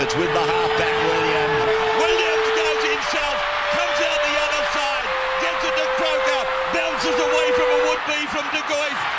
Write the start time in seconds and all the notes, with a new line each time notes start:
0.00 A4
3.03 D5
5.04 C5
7.00 B4